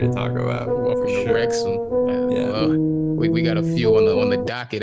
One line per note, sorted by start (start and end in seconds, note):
0.00 0.64 B2
0.66 1.26 B3
1.26 1.90 A#3
1.90 2.54 B3
2.56 3.18 D#3
3.18 3.82 E3
3.83 4.13 A3
4.13 4.45 B3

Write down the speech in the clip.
to talk about. Welcome to sure. Wrexham. Uh, Yeah. Well, we, we got a few on the on the docket